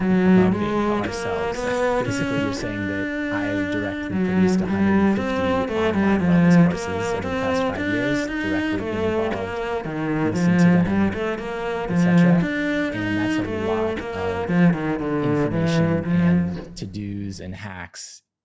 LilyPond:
\new Staff \with { instrumentName = "cello" } { \time 4/4 \tempo 4 = 116 fis4 gis4 ais4 b4 | cis'4 d'2. | fis4 g4 c'4 a8 g8 | f4 ais4 c'4 d'4 |
dis'4 a4 ais4 dis4 | f4 g8 a8 ais4 f4 | d'4 dis'4 a4 ais4 | f8 dis8 d4 e4 f4 | }